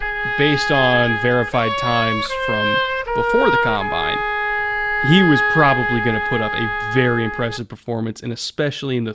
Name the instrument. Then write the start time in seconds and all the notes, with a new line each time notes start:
oboe
0.00 G#4
1.52 C#5
2.28 C5
3.06 A#4
3.79 G#4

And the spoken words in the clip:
based on verified times from before the combine, he was probably going to put up a very impressive performance, and especially in the